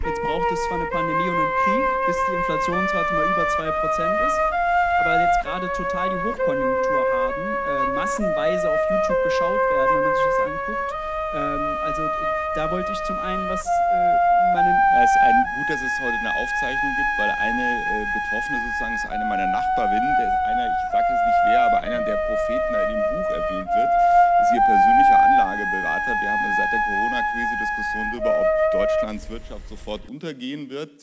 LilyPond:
\new Staff \with { instrumentName = "flute" } { \time 4/4 \tempo 4 = 66 ais'4 c''2 d''4 | dis''4 f''4 cis''4 c''4 | cis''4 dis''4 c''4. cis''8 | dis''2. f''4 |
g''4 gis''2.~ | gis''4 fis''2 f''4 | dis''2 f''4 g''4 | gis''2. dis''4 | }